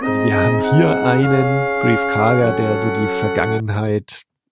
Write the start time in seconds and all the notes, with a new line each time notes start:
0.00 C4 D#4 G#4 D#5
0.63 F#5
1.21 C#4 F5
2.41 F#3 A4 F#5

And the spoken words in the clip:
Also wir haben hier einen Grief Karger, der so die Vergangenheit